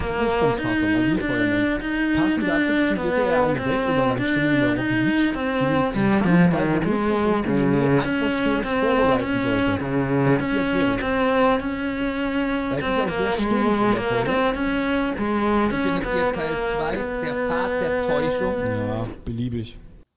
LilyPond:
\new Staff \with { instrumentName = "cello" } { \time 4/4 \tempo 4 = 101 ais4 dis'4 d'4 dis'4 | d'4 b4 c'4 d'4 | dis'4 c'4 g8 f8 dis8 gis8~ | gis8 cis4 cis'4 c'4 cis'8~ |
cis'8 cis4 cis'4 c'4 cis'8~ | cis'4. c'8 ais8 gis4 ais8 | c'8 cis'4 gis4 cis'8 b8 ais8~ | ais8 b2.~ b8 | }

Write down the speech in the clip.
Ursprungsfassung, also nicht Feuermond. Passend dazu kreierte er eine Weltuntergangsstimmung bei Rocky Beach, die den Zusammenprall von Justus und Eugenie atmosphärisch vorbereiten sollte. Das ist die Erklärung. Weil es ist ja auch sehr stürmisch in der Folge. Wie findet ihr Teil 2, der Pfad der Täuschung? Ja, beliebig.